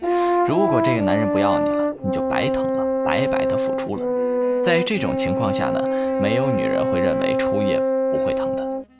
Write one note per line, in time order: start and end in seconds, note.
0.01 0.49 F4
0.49 0.98 E4
0.98 1.96 D4
1.97 3.93 C4
3.93 4.90 B3
4.90 8.84 C4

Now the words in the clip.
如果这个男人不要你了，你就白疼了，白白的付出了。在这种情况下呢，没有女人会认为初夜不会疼的，